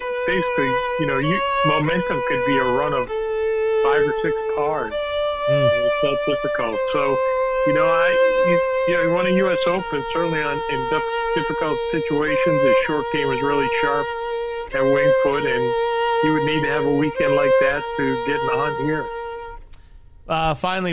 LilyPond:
\new Staff \with { instrumentName = "violin" } { \time 4/4 \tempo 4 = 98 b'2 cis''4 b'4~ | b'4 a'2. | d''2. c''4~ | c''1 |
ais'1 | c''4 ais'2. | c''4 ais'2. | c''4 ais'2. | }